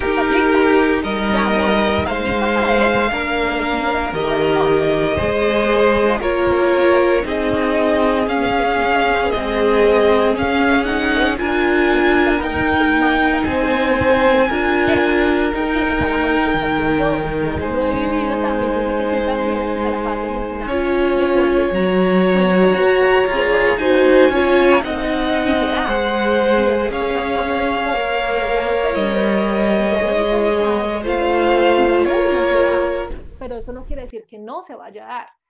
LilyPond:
<<
  \new Staff \with { instrumentName = "violin" } { \time 4/4 \tempo 4 = 58 ais'4 dis''4 f''2 | dis''2 cis''4 dis''4 | f''4 dis''4 f''8 fis''8 gis''4 | g''4 gis''2 g''4~ |
g''4 gis''2.~ | gis''4 ais''2 gis''4 | fis''2 f''2 | dis''2 f''4 cis''4 | }
  \new Staff \with { instrumentName = "violin" } { \time 4/4 g'4 ais'4 c''4 ais'4~ | ais'4 c''4 ais'4 gis'4~ | gis'2. ais'4~ | ais'4 c''4 ais'2~ |
ais'4 c''2. | cis''2. c''8 cis''8 | dis''4 c''4 cis''2~ | cis''2 c''4 ais'4 | }
  \new Staff \with { instrumentName = "viola" } { \time 4/4 dis'2. d'4 | g'4 gis'4 f'4 dis'4 | cis'4 gis4 cis'8 dis'8 f'4 | dis'2 f'4 dis'4~ |
dis'1 | f'4 fis'4. gis'8 fis'8 f'8 | dis'4 gis'2 ais'4~ | ais'4 gis'4 f'2 | }
  \new Staff \with { instrumentName = "cello" } { \time 4/4 dis'4 g4 gis4 ais4 | dis4 gis4 ais4 c'4 | cis'4 c'4 cis'4 d'4 | dis'4 c'4 d'4 dis'4 |
dis4 gis2. | cis'4 fis4 fis'8 f'8 dis'8 cis'8 | c'4 gis4 cis'4 ais4 | g4 gis4 a4 ais4 | }
>>